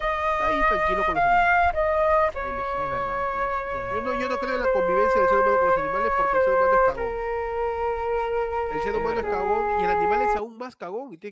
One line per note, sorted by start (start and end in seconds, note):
0.00 1.14 D#5
1.14 1.72 F5
1.73 2.31 D#5
2.34 4.63 C#5
4.63 5.76 C5
5.76 6.34 C#5
6.34 6.91 C5
6.96 9.23 A#4
9.23 10.38 G#4